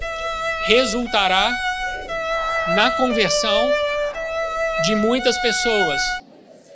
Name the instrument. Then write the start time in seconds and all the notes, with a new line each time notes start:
violin
0.01 E5
1.05 F#5
2.08 E5
3.09 D5
4.14 E5
5.17 F#5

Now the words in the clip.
resultará na conversão de muitas pessoas.